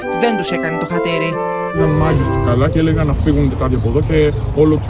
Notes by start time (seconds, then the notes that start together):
0.00 B3 D4 G4 G5
0.46 C4 E5
0.67 B3 D4
0.88 A3 E4 C5 F5
1.10 G3 E5
1.30 F3 A4 D5
1.72 G3 G4 B4
1.98 F4
2.17 C3 E4 G4 C5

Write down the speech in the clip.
Δεν τους έκανε το χατήρι. Ήταν μάγκες του καλά και έλεγαν να φύγουν και κάτι από εδώ και όλο τους